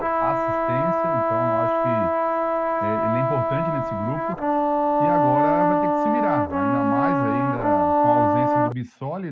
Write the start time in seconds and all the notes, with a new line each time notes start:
0.00 E4
4.37 D4
6.49 C#4
7.62 D4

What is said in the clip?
assistência. Então, eu acho que é, ele é importante nesse grupo. e agora vai ter que se virar, ainda mais ainda com a ausência do Bissoli,